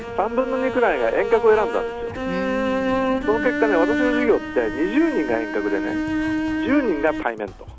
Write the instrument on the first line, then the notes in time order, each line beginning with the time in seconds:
cello
0.00 A#3
2.15 C4
3.21 D4
4.30 D#4